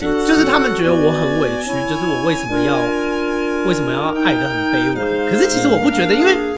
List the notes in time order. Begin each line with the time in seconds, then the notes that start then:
0.00 D4 F#4 A4 F#5
0.40 C#4
0.82 B3 D5 G#5
1.64 C#4 E4 C#5
2.48 D4 F4 A#4
4.09 D#4 G5
4.94 G#3 C5 F5
5.75 A#3 D4 A#4
6.16 G#4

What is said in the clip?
就是他们觉得我很委屈，就是我为什么要为什么要爱的很卑微？可是其实我不觉得，嗯、因为